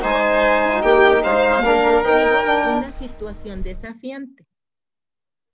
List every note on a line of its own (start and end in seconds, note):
0.00 0.82 G#3
0.00 1.62 D#4
0.00 0.82 C5
0.00 0.82 G#5
0.82 1.23 A#3
0.82 1.23 G4
0.82 1.22 G5
1.23 1.62 G#3
1.23 1.63 C5
1.23 2.03 F5
1.62 2.01 A#3
1.62 2.04 D4
1.62 2.86 A#4
2.01 2.82 D#3
2.01 2.44 D#4
2.01 2.84 G5
2.44 2.85 D4